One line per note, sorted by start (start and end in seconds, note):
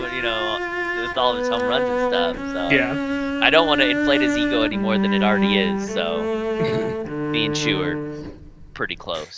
0.00 1.16 F4
1.16 2.33 B3
2.37 3.53 C#4
3.53 4.71 D4
4.71 5.87 G3
5.87 7.05 A3
7.05 8.22 D3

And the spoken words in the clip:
you know, with all of his home runs and stuff. So yeah. I don't want to inflate his ego any more than it already is. So me and Shu are pretty close.